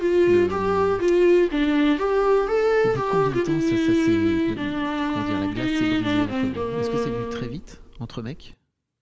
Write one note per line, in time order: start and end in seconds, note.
0.00 0.49 F4
0.50 0.99 G4
0.99 1.48 F4
1.51 1.98 D4
1.98 2.47 G4
2.47 2.96 A4
2.96 3.32 G4
3.34 3.46 F4
3.46 4.56 E4
4.56 5.55 D4
5.56 6.03 D#4
6.03 6.27 D4
6.28 6.53 C4
6.55 7.53 A#3